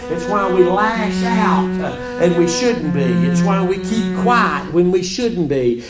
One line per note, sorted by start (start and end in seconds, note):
0.00 0.94 B3
0.94 1.87 F#3
1.87 2.81 B3
2.81 3.73 F3
3.73 4.67 F#3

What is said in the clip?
It's why we lash out uh, and we shouldn't be. It's why we keep quiet when we shouldn't be.